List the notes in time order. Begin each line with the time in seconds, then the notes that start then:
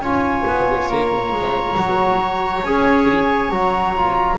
0.00 C#4 F4 C#5 G#5
0.46 B3
0.88 A#3 A#5
1.32 G#3
1.76 F#3 F#4
2.62 C#4 G#4 G#5
3.49 F#3 F#4 A#5
3.95 F4